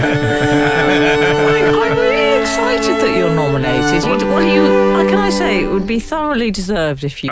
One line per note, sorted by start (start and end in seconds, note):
0.00 0.90 D4
0.00 1.80 D4
0.00 4.04 A4
0.00 1.79 F#5
0.92 1.81 D3
1.80 3.58 A3
1.80 3.59 C#4
1.80 3.59 E5
3.58 4.03 D3
3.58 5.84 D4
3.58 4.02 F#5
4.02 5.86 G3
4.02 5.85 G4
4.02 5.81 B4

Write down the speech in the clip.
Frank, I'm really excited that you're nominated. You, What- well, you, uh, can I say, it would be thoroughly deserved if you